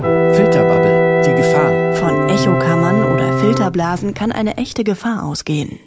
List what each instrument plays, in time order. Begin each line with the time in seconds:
0.00 tuba E3, trombone B3, horn G4, trumpet E5
2.04 tuba D3, trombone C4
2.36 tuba C3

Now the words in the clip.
Filterbubble die Gefahr. Von Echokammern oder Filterblasen kann eine echte Gefahr ausgehen.